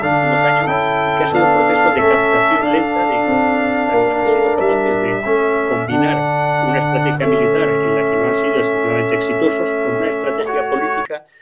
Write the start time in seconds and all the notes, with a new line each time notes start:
0.00 D3 D4 A4 F5
0.66 C#4 E4 G5
1.31 B3 D4 F5
1.97 A3 C#4 E5
2.62 D4 F5
3.26 C4
3.90 A#3 A#4
4.24 A3
4.59 G3 E5
5.22 A3 C#4 A4
5.88 D3 D4 F#5
7.18 A3 C#4 E5
10.45 F#4 C#5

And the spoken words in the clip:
los últimos años, que ha sido un proceso de captación lenta, de los, los talibán han sido capaces de combinar una estrategia militar en la que no han sido excesivamente exitosos, con una estrategia política